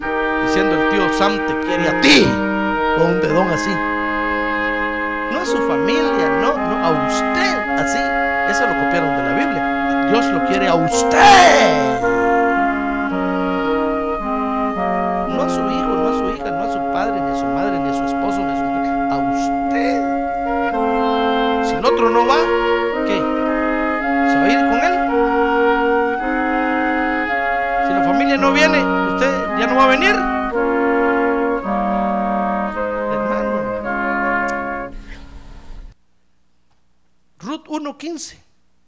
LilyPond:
<<
  \new Staff \with { instrumentName = "flute" } { \time 4/4 \tempo 4 = 55 ais'2. c''4~ | c''4 cis''4 dis''4 f''4~ | f''1 | dis''2. f''4~ |
f''1 | cis''4 dis''4 f''4 fis''4~ | fis''4 f''4 dis''2 | cis''2 c''4 cis''4 | }
  \new Staff \with { instrumentName = "oboe" } { \time 4/4 g'4. gis'8 ais'4 gis'4~ | gis'4. g'8 gis'2~ | gis'2 c''4 f'4 | ais'4 gis'2.~ |
gis'2~ gis'8. ais'16 c''4 | ais'4. gis'4. ais'4 | gis'2 ais'4 gis'8 fis'8 | f'4 dis'2 f'4 | }
  \new Staff \with { instrumentName = "clarinet" } { \time 4/4 dis'1~ | dis'4 cis'4 c'4 cis'4~ | cis'2 c'4 cis'4~ | cis'4 c'8 ais8 c'4 cis'4~ |
cis'2. c'4 | f'4 dis'4 cis'2 | dis'4 cis'2 c'4 | cis'4 ais4 gis2 | }
  \new Staff \with { instrumentName = "bassoon" } { \time 4/4 dis4. f8 g8 dis8 gis4~ | gis4 ais4 gis4 cis'4 | cis4 cis'8 c'8 ais8 a8 ais8 gis8 | fis8 dis8 gis8 fis8 f8 dis8 cis4~ |
cis2 cis'4 a4 | ais4 c'4 cis'4 ais4 | c'4 cis'4 fis4 gis4 | ais4 g4 gis4 cis4 | }
>>